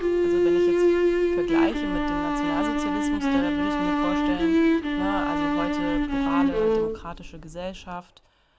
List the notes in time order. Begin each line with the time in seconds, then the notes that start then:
0.00 F4
1.49 E4
1.73 D4
3.20 C#4
3.41 D4
4.39 E4
4.82 D4
6.08 C#4
6.52 A3